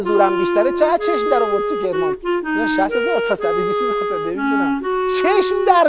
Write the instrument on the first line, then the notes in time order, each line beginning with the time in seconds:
clarinet
0.03 F4
0.97 G#4
1.90 F#4
2.23 F4
2.42 D#4
2.88 A#4
3.38 G#4
4.34 C#4
4.80 F#4